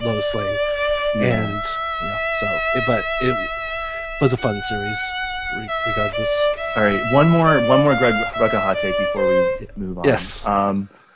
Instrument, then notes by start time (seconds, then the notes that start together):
violin
0.00 D5
1.29 E5
4.38 F#5
5.67 E5
6.12 D5
6.56 E5
7.45 D5
7.88 F5
8.33 E5
8.73 D5
9.16 C5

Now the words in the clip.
Lois Lane, yeah. and yeah. So, it, but it was a fun series, re- regardless. All right, one more one more Greg Rucka hot take before we Yeah. move on. Yes. Um,